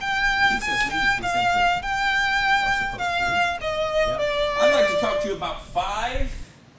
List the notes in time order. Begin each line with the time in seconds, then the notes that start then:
0.00 G5
0.61 G#5
0.90 G5
1.22 F5
1.82 G5
2.98 F5
3.61 D#5
4.18 D5